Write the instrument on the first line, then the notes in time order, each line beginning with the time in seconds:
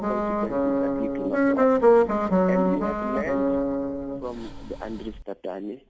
bassoon
0.00 G#3
0.48 C#3
1.31 C#4
1.56 C4
1.81 A#3
2.08 G#3
2.30 F#3
2.80 G#3
3.24 C#3